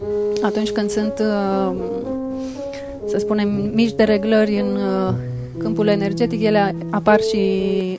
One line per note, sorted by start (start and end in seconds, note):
0.00 0.99 G#3
0.99 1.50 C#4
1.51 1.76 C4
1.77 2.03 A#3
2.04 2.54 C4
2.54 3.00 C#4
3.00 3.50 G#3
3.53 4.03 C#3
4.03 4.53 C#4
4.55 5.06 B3
5.06 5.53 B2
5.53 7.05 E3
7.06 7.57 A3
7.58 7.81 G#3